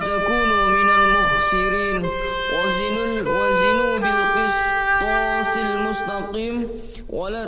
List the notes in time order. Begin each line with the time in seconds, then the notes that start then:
0.00 D5
2.02 C5
3.24 B4
4.01 G4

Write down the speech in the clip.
تكونوا من المخسرين وزنوا, وزنوا بالقسطاس المستقيم ولا